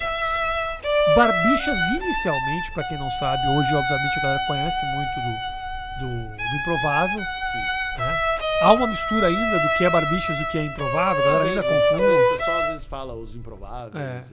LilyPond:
\new Staff \with { instrumentName = "violin" } { \time 4/4 \tempo 4 = 150 e''2 d''4 e''4 | fis''4 a''2 fis''4~ | fis''1~ | fis''1 |
gis''2 fis''2 | e''4 dis''4 e''2~ | e''2. cis''4~ | cis''4 d''4 b'4 e''4 | }